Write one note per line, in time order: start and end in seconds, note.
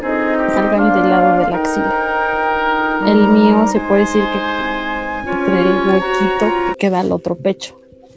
0.00 0.74 C4
0.00 0.75 D#4
0.00 0.38 G#4
0.00 0.77 D#5
0.38 0.75 G4
0.74 1.50 A#3
0.74 1.49 D4
0.74 1.51 F4
0.74 1.52 F5
1.50 5.25 D#4
1.50 3.00 D#4
1.50 3.73 A#4
1.50 3.01 G5
3.00 3.75 G3
3.00 3.75 A#5
3.73 5.24 G#3
3.73 5.23 C5
3.73 5.99 G#5
5.24 5.99 C#4
5.24 6.00 F4
5.24 6.74 C#5
5.99 6.74 F#4
5.99 6.38 F#4
5.99 6.74 A#5
6.38 6.74 F4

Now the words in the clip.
salgan del lado de la axila. El mío se puede decir que entre el huequito que queda al otro pecho.